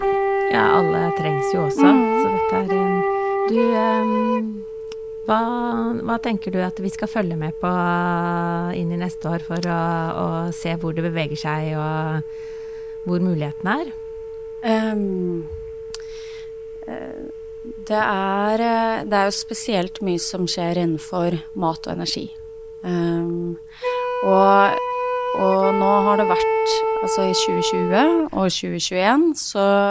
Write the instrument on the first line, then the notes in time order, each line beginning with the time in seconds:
saxophone
0.00 G4
1.76 A4
2.64 G4
3.53 B4
4.42 A4
23.81 B4
25.58 A4